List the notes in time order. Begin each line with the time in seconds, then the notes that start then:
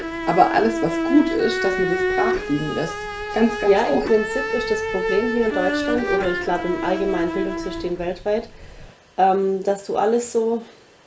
0.00 E4
1.39 F#4
2.37 G#4
4.08 A4
5.50 D4
5.97 G4
6.24 F4
6.45 E4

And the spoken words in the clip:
Aber alles, was gut ist, dass man das brach liegen lässt. Ganz, ganz Ja, oft. im Prinzip ist das Problem hier in Deutschland oder ich glaube im allgemeinen Bildungssystem weltweit, ähm, dass du alles so